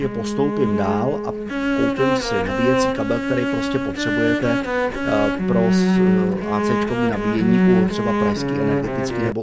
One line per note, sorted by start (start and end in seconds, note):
0.00 1.48 G#3
1.49 1.96 C#4
1.96 2.21 C4
2.21 2.45 A#3
2.47 2.96 C4
2.96 3.94 C#4
3.95 4.43 D4
4.43 4.65 C#4
4.65 4.89 B3
4.94 5.38 C#4
5.38 6.36 F#3
6.41 6.88 G#3
6.88 7.13 A#3
7.14 7.39 G#3
7.39 7.88 F#3
7.89 8.35 G#3
8.35 8.85 C#3
8.85 9.08 C3
9.08 9.32 A#2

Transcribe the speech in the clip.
že postoupím dál a koupím si nabíjecí kabel, který prostě potřebujete pro AC nabíjení u třeba pražský energetický nebo